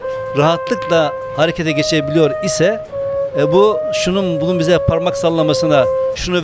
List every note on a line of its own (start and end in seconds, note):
0.00 1.63 C5
1.65 2.88 D#5
2.89 3.30 C#5
3.31 3.68 C5
3.68 4.09 D#5
4.13 5.35 C#5
5.35 6.16 C5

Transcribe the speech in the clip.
rahatlıkla harekete geçebiliyor ise e, bu şunun bunun bize parmak sallamasına şunu